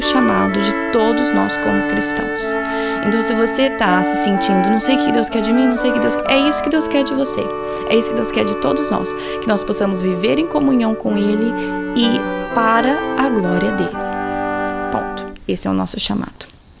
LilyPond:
<<
  \new Staff \with { instrumentName = "flute" } { \time 4/4 \tempo 4 = 125 d''4 e''4 fis''2~ | fis''4 e''2. | fis''4 g''4 fis''4 e''4 | d''2 cis''4 d''4~ |
d''1~ | d''2. a'4~ | a'4 b'4 c''8 b'8 a'4~ | a'4 g'2. | }
  \new Staff \with { instrumentName = "oboe" } { \time 4/4 a'1~ | a'1~ | a'2.~ a'8 g'8 | fis'4 e'4 a'2~ |
a'1~ | a'1~ | a'4 g'2. | fis'4 d'2. | }
  \new Staff \with { instrumentName = "clarinet" } { \time 4/4 fis'4 e'4 d'2~ | d'4 cis'2. | d'4 e'4 d'4 cis'4 | d'4 b4 e'4 fis'4~ |
fis'1~ | fis'2. d'4~ | d'2 c'8 d'8 e'4 | d'8 c'8 b2. | }
  \new Staff \with { instrumentName = "bassoon" } { \time 4/4 d'4 cis'4 d'4 d4~ | d4 a2. | d'4 cis'4 d'4 a4 | b4 gis4 a4 d4~ |
d1~ | d2. fis4~ | fis4 g8 fis8 e8 d8 c4 | d4 g,2. | }
>>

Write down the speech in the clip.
chamado de todos nós como cristãos. Então, se você está se sentindo, não sei o que Deus quer de mim, não sei o que Deus quer, é isso que Deus quer de você. É isso que Deus quer de todos nós. Que nós possamos viver em comunhão com Ele e para a glória dele. Ponto. Esse é o nosso chamado.